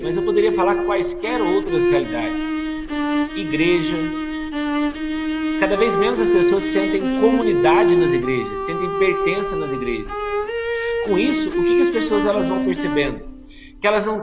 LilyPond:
\new Staff \with { instrumentName = "viola" } { \time 4/4 \tempo 4 = 146 f'2. dis'4 | f'4 dis'2 d'4 | dis'2. d'4 | dis'2 g'4 f'4 |
dis'4 c'4 f'2 | g'1~ | g'8 gis'4 ais'4. dis'4 | f'4 dis'8 d'8 c'4 d'4 | }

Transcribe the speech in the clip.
mas eu poderia falar quaisquer outras realidades. Igreja. Cada vez menos as pessoas sentem comunidade nas igrejas, sentem pertença nas igrejas. Com isso, o que, as pessoas elas vão percebendo? Que elas não